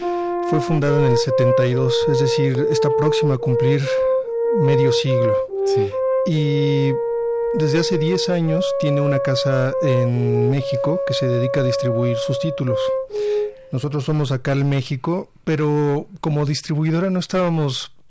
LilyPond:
\new Staff \with { instrumentName = "horn" } { \time 4/4 \tempo 4 = 142 f'2 ais'4 c''4 | ais'2 a'2 | ais'4 c''4 ais'2 | c''4 g'4 c''4 ais'4~ |
ais'1 | cis''2. c''4 | gis'4 cis''2.~ | cis''2 c''4 gis'4 | }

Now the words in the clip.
fue fundada en el 72, es decir, está próxima a cumplir medio siglo. Sí. Y desde hace 10 años tiene una casa en México que se dedica a distribuir sus títulos. Nosotros somos acá en México, pero como distribuidora no estábamos